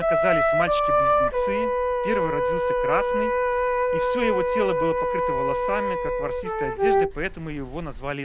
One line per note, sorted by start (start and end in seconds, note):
0.00 0.65 E5
0.66 1.30 D5
1.31 6.43 B4
6.43 6.76 A4
6.77 7.09 G4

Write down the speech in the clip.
оказались мальчики-близнецы. Первый родился красный, и все его тело было покрыто волосами, как ворсистой одеждой, поэтому его назвали